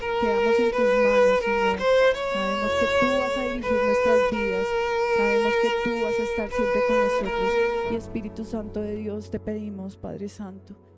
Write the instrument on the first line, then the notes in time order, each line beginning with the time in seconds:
violin
0.00 A#4
0.72 B4
1.40 A#4
1.79 C5
2.14 C#5
3.62 B4
4.31 A#4
6.50 B4
7.25 A#4